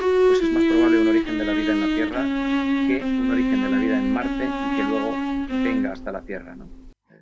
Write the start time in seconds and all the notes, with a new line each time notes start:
0.00 F#4
0.40 E4
1.25 D#4
2.13 C#4
3.00 C4
4.20 C#4
5.49 C4